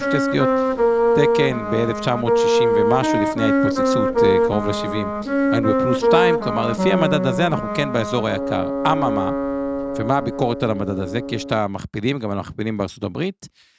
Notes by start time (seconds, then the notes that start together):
0.00 C#4
0.38 C4
0.77 A#3
1.49 G#3
2.24 A#3
3.00 D#4
3.35 C#4
3.75 C4
4.14 A#3
4.49 G#3
5.25 C#4
5.62 C4
6.00 A#3
6.40 G#3
6.76 F#3
7.49 G#3
8.25 C#3